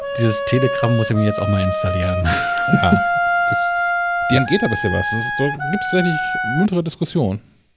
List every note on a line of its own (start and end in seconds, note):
0.00 1.11 C#5
1.13 2.24 D#5
2.24 4.45 F5
4.45 5.56 G#5
5.58 6.66 F#5